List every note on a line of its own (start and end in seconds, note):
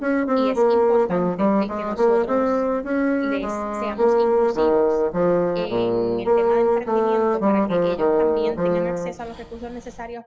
0.00 0.26 C#4
0.26 0.54 C4
0.54 1.08 A#3
1.08 1.37 F3
1.37 1.66 G3
1.68 1.96 G#3
1.96 2.25 A#3
2.27 2.83 C4
2.83 3.41 C#4
3.41 3.97 G#3
3.97 4.54 A#3
4.54 5.11 D#3
5.12 5.68 F3
5.68 6.24 A#2
6.24 6.81 A#3
6.86 7.40 A3
7.40 7.68 G3
7.69 7.97 F3
7.97 8.54 D#3
8.56 9.13 F3